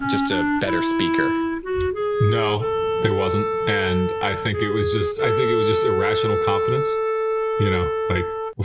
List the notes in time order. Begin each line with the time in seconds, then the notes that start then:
0.00 C#4
0.29 D4
0.64 E4
1.62 F#4
1.92 G#4
2.59 A4
4.51 G#4
5.15 A4